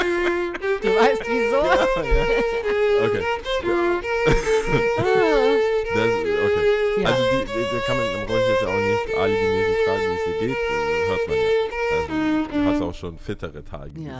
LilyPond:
\new Staff \with { instrumentName = "violin" } { \time 4/4 \tempo 4 = 149 f'4. g'8 a'4 ais'4 | c''4 ais'4. gis'4. | ais'8 c''8 f'4 ais'4 a'8 ais'8~ | ais'8 a'2 ais'4 gis'8~ |
gis'4. c''4 cis''4.~ | cis''8 c''4 ais'4 a'4.~ | a'2 ais'2 | a'4 ais'4 dis'4 d'4 | }